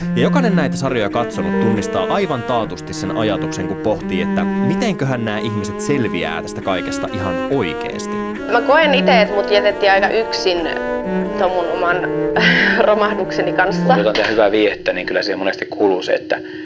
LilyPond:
\new Staff \with { instrumentName = "cello" } { \time 4/4 \tempo 4 = 136 f2 ais8 a8 g4 | a4 ais4 dis2~ | dis4 g2 gis4~ | gis2. cis'4 |
c'4 ais4 gis4 cis'4 | fis4 b4 ais8 gis8 ais4 | b4 fis8 gis8 ais4 dis4 | f8 g8 gis4 dis4 f4 | }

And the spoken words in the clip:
Ja jokainen näitä sarjoja katsonut tunnistaa aivan taatusti sen ajatuksen, kun pohtii, että mitenköhän nämä ihmiset selviää tästä kaikesta ihan oikeasti. Mä koen itse, että mut jätettiin aika yksin ton mun oman romahdukseni kanssa. Kun tehdä hyvää viihdettä, niin kyllä siihen monesti kuuluu se, että,